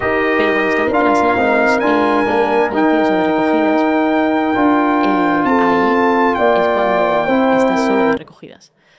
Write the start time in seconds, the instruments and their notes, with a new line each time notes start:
0.00 tuba D#4, trombone G4, horn A#4, trumpet D#5
0.90 tuba D4, trombone F4, trumpet F5
1.36 tuba C4, trombone D#4
1.79 tuba D4, trombone F4, trumpet G#5
2.25 tuba A#3, trombone D4
2.73 tuba D#4, trombone D#4, trumpet G5
4.55 tuba D4, trombone F4
5.44 tuba C4, horn A4, trumpet A5
6.34 tuba A#3, horn D5, trumpet G5
7.26 tuba C4, trombone E4, horn C5
7.74 horn A#4